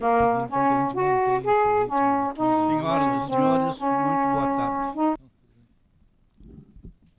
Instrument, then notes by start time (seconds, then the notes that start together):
saxophone
0.00 A#3
0.49 C#4
0.94 F#4
1.43 G#4
1.86 C#4
2.35 D#4
2.84 C#4
3.27 C4
3.77 C#4
4.94 D#4